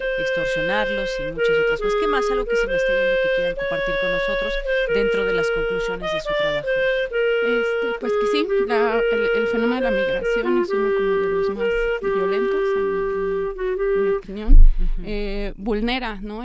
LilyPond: \new Staff \with { instrumentName = "clarinet" } { \time 4/4 \tempo 4 = 135 c''2. ais'4 | gis'4. ais'8 c''2 | cis''2~ cis''8 c''8 ais'4~ | ais'4. dis''8 d''4 c''4 |
ais'2 gis'4 g'8 gis'8 | ais'2 c''4 ais'8 f'8 | g'2 ais'4 g'4~ | g'2~ g'8 fis'8 g'4 | }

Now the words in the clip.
extorsionarlos y muchas otras cosas. ¿Qué más algo que se me esté yendo que quieran compartir con nosotros dentro de las conclusiones de su trabajo? Este, pues que sí, la, el, fenómeno de la migración es uno como de los más violentos, a mí, a en mi opinión, eh, vulnera, ¿no?